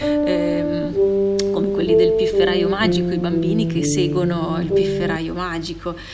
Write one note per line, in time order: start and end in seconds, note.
0.00 0.93 D4
0.93 1.86 G3
1.86 2.32 A3
2.32 2.79 G3
2.82 3.28 F3
3.28 3.75 E3
3.75 4.21 D3
4.21 4.67 F3
4.69 5.16 G3